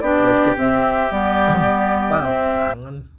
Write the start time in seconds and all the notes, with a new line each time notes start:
0.00 B3 D4 G4 D5
0.56 C4 E5
1.11 G3 B3 D5
2.19 C4 E5